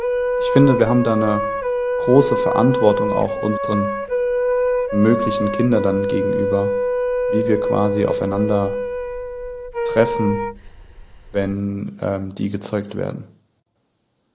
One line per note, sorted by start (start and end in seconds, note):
0.00 0.81 B4
0.84 1.62 C#5
1.62 3.24 B4
3.26 4.07 C#5
4.08 4.88 B4
4.88 5.69 C#5
5.69 9.73 B4
9.73 10.54 A#4